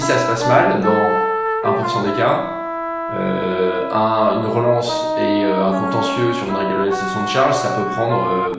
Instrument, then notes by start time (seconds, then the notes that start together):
trombone
0.00 E4
0.39 D4
0.82 A4
1.63 G4
1.83 F4
2.05 E4
4.86 D#4
5.71 C#4
6.47 E4
6.90 F#4
8.09 F4